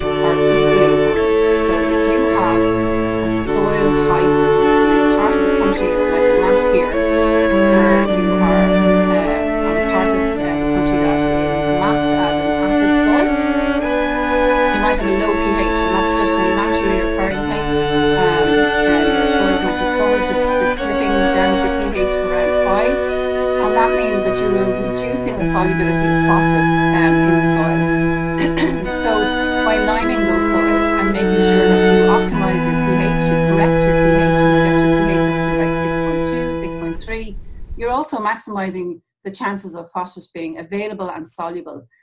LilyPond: <<
  \new Staff \with { instrumentName = "violin" } { \time 4/4 \tempo 4 = 52 d''4 cis''2 a'4~ | a'4 b'4 cis''4 d''4 | e''4 fis''2. | gis''4 a''2 fis''4~ |
fis''4.~ fis''16 g''16 fis''4 d''4 | dis''2 gis''2~ | gis''4 fis''4 e''4 fis''4 | gis''1 | }
  \new Staff \with { instrumentName = "violin" } { \time 4/4 a'2. fis'4~ | fis'4 gis'4 a'2~ | a'1 | b'4 cis''2 a'4~ |
a'4 b'4 cis''4 b'4~ | b'1~ | b'2. a'4 | b'1 | }
  \new Staff \with { instrumentName = "viola" } { \time 4/4 fis'4 e'2 d'4~ | d'2 e'4 d'4~ | d'8 cis'8 d'2.~ | d'4 e'2 d'4~ |
d'2 cis'4 fis'4~ | fis'2 e'2~ | e'4 dis'4 e'4 dis'4 | b4 e'2. | }
  \new Staff \with { instrumentName = "cello" } { \time 4/4 d4 a4 a,4 d4 | d'8 cis'8 b4 a8 g8 fis4 | a4 d2 d'8 cis'8 | b4 a2 d4 |
d'8 cis'8 b4 ais4 b4~ | b4 b,4 e2~ | e4 b4 gis4 fis4 | e1 | }
>>